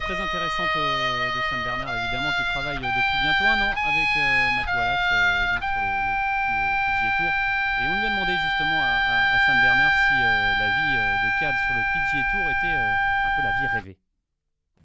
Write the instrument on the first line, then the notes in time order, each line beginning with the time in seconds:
oboe
0.00 D#5
1.85 F5
2.82 G5
3.75 G#5
4.66 F5
5.60 G5